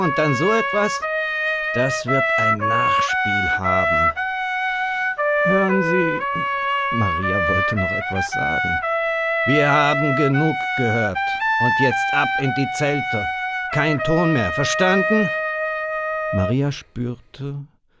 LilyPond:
\new Staff \with { instrumentName = "trumpet" } { \time 4/4 \tempo 4 = 116 cis''2 dis''2 | e''4 cis''4 fis''4 e''4 | fis''2 d''4 b'4 | cis''2 d''4 e''8 fis''16 g''16 |
fis''4 e''2. | fis''4. g''8 a''4 g''4 | fis''2~ fis''8 e''8 dis''4~ | dis''1 | }